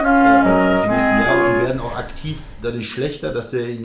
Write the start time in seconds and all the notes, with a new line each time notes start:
0.00 C#4 F4 F5
0.42 F#3 A#4 D#5
0.86 G#3 C4 G#4
1.25 C#3 F4 C#5